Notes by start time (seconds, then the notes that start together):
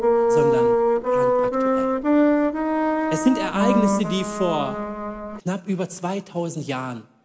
0.00 A#3
1.02 B3
1.50 C4
2.02 D4
2.52 D#4
3.53 G3
4.02 G#3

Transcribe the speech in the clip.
sondern brandaktuell. Es sind Ereignisse, die vor knapp über 2000 Jahren